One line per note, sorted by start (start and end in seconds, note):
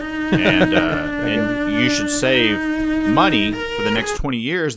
0.00 0.88 D#4
0.91 2.22 D4
2.22 3.53 D#4
3.53 3.96 A#4
3.99 4.17 G#4